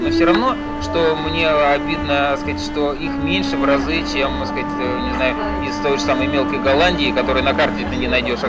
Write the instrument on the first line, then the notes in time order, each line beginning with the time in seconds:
viola
0.00 E4
0.44 D4
3.01 C#4
3.86 D4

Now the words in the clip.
Но все равно, что мне обидно, сказать, что их меньше в разы, чем, сказать, э, не знаю, из той же самой мелкой Голландии, которой на карте ты не найдешь, а